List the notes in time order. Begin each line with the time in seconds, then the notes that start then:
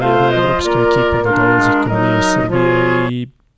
0.00 A3 F4 C5 F5
0.30 F3 D#5
0.63 A#3 A#4 D5
1.23 D4 F4 A#4
1.57 G#3
1.86 F#3 D#4 A#4 D#5
2.48 F3 F4 G#4 C#5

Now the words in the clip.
je jedna evropska ekipa da dolazi koja nije iz Srbije i